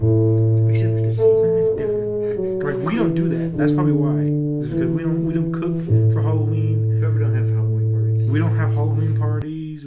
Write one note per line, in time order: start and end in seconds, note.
0.00 1.17 A2
1.17 1.76 A3
1.77 2.35 G#3
2.35 2.94 F#3
2.94 3.53 E3
3.55 4.69 D3
4.69 5.87 E3
5.88 9.41 A2